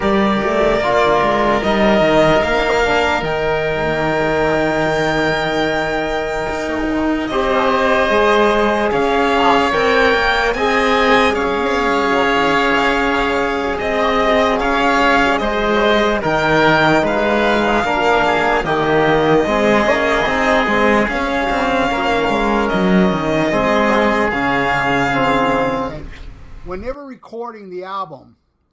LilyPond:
<<
  \new Staff \with { instrumentName = "violin" } { \time 4/4 \tempo 4 = 74 d''2 dis''4 f''4 | g''1~ | g''4 dis''2 f''4 | g''4 gis''4 f''2~ |
f''4 dis''4 f''4 dis''4 | g''4 f''2 dis''4~ | dis''2 f''2 | dis''2 f''2 | }
  \new Staff \with { instrumentName = "oboe" } { \time 4/4 ais'1~ | ais'1~ | ais'4 c''2 cis''4~ | cis''4 dis''4 cis''2~ |
cis''4 dis''4 cis''4 c''4 | ais'4 b'4 ais'8 gis'8 g'4 | gis'2. ais'4~ | ais'4 gis'2. | }
  \new Staff \with { instrumentName = "trombone" } { \time 4/4 g'4 f'4 dis'4. d'8 | dis'1~ | dis'4 g'4 gis'2 | ais'4 gis'2.~ |
gis'1 | dis'2 d'4 ais4 | c'8 cis'8 dis'8 c'8 cis'2~ | cis'4 c'4 cis'4 c'4 | }
  \new Staff \with { instrumentName = "cello" } { \time 4/4 g8 a8 ais8 gis8 g8 dis8 ais4 | dis1 | dis'4 c'4 gis4 cis'4 | c'8 ais8 c'4 cis'2~ |
cis'4 c'4 cis'4 gis4 | dis4 gis4 ais4 dis4 | gis8 ais8 c'8 gis8 cis'8 c'8 ais8 gis8 | fis8 dis8 gis4 cis2 | }
>>